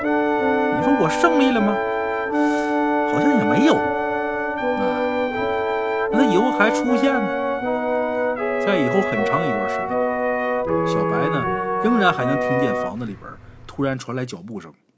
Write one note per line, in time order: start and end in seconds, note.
0.00 0.38 D4
0.00 1.55 D4
0.00 0.77 A4
0.00 0.80 F#5
0.39 0.77 C4
0.78 1.53 B3
0.78 1.53 B4
0.78 2.32 G5
1.53 2.28 C#4
1.53 2.27 E4
1.53 4.57 A4
2.27 5.31 D4
2.27 3.80 D4
2.27 4.56 F#5
3.84 4.59 C#4
4.56 5.36 B3
4.56 5.31 B4
4.56 6.08 G5
5.31 6.10 E4
5.31 6.44 A4
5.38 6.10 C#4
6.10 6.84 D4
6.10 6.85 D4
6.10 8.36 F#5
6.49 6.85 B4
6.84 7.60 A#3
6.84 7.61 C#4
6.84 7.61 C#5
7.60 9.12 B3
7.60 8.37 D#4
7.60 8.37 B4
8.36 9.13 G#4
8.36 9.89 C#5
8.36 9.87 E5
9.15 9.88 A#3
9.15 10.66 F#4
9.88 10.64 B3
9.88 11.41 B4
9.88 10.65 D#5
10.65 11.41 E3
10.65 11.41 G#4
10.65 12.18 C#5
11.41 12.17 F#3
11.41 12.93 F#4
11.41 12.17 A#4
12.17 12.93 B3
12.17 12.93 B4
12.17 12.94 D#5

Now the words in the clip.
你说我胜利了吗？好像也没有。哎，那他以后还出现吗？在以后很长一段时间里边，小白呢仍然还能听见房子里边突然传来脚步声，